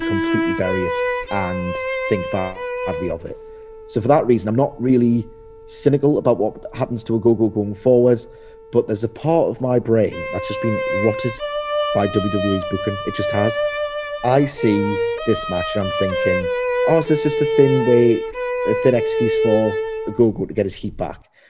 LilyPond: \new Staff \with { instrumentName = "violin" } { \time 4/4 \tempo 4 = 95 e'4 b'4 c''2 | b'4 a'2.~ | a'1~ | a'1 |
c''2 d''4 dis''4 | d''2. ais'4 | dis''4 d''8 c''8 b'4 a'4~ | a'4 b'4 a'2 | }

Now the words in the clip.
completely bury it and think badly of it. So for that reason, I'm not really cynical about what happens to Ogogo going forward, but there's a part of my brain that's just been rotted by WWE's booking. It just has. I see this match and I'm thinking, oh, is this just a thin way, a thin excuse for Ogogo to get his heat back?